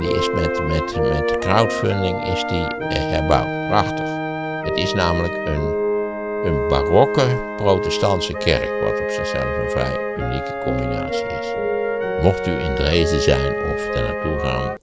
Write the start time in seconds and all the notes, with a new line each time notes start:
0.00 A3 C4 F4 C5
0.92 A#3 D5
1.38 C4 D#5
1.86 D4 A#4 F5
2.77 D#3 D#4 G5
4.62 G3 D#5
5.56 G#3 G#4 C5
8.32 G#4 C5 D#5
10.17 C#4 C#5 F5
10.65 C4
11.07 A#3 A#4
11.55 G#3
12.00 F#3 F#5
12.91 G#3 G#4 D#5
13.86 C5
14.33 F#4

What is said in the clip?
die is met, met, met crowdfunding is die eh, herbouwd. Prachtig. Het is namelijk een, een barokke protestantse kerk, wat op zichzelf een vrij unieke combinatie is. Mocht u in Dresden zijn of daar naartoe gaan,